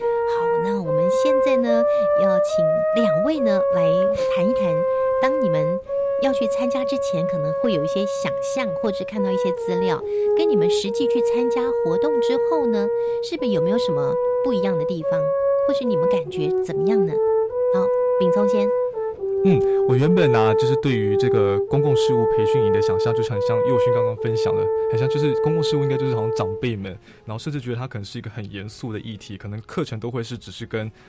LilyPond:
\new Staff \with { instrumentName = "horn" } { \time 4/4 \tempo 4 = 72 ais'4 c''4 d''4 dis''4 | cis''4 c''2 cis''4~ | cis''2. b'8 ais'8 | gis'4 ais'2. |
b'2 cis''4 b'8 fis'8 | g'8 a'8 b'4.~ b'16 a'16 g'4 | a'4 g'4 a'2 | b'4 a'2. | }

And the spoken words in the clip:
好，那我们现在呢，要请两位呢来谈一谈，当你们要去参加之前，可能会有一些想象，或者看到一些资料，跟你们实际去参加活动之后呢，是不是有没有什么不一样的地方，或是你们感觉怎么样呢？好，丙聪先。嗯，我原本呢，就是对于这个公共事务培训营的想象，就是很像佑勋刚刚分享的，很像就是公共事务应该就是好像长辈们，然后甚至觉得它可能是一个很严肃的议题，可能课程都会是只是跟